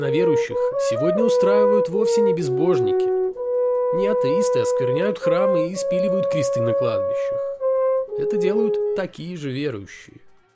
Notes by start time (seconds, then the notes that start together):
0.00 A#4
0.50 B4
0.71 C#5
0.95 D#5
1.17 B4
1.91 A#4
2.38 F#4
3.35 B4
5.21 C5
5.73 C#5
7.59 C5
8.08 G#4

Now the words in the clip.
на верующих сегодня устраивают вовсе не безбожники. Не атеисты оскверняют храмы и спиливают кресты на кладбищах. Это делают такие же верующие.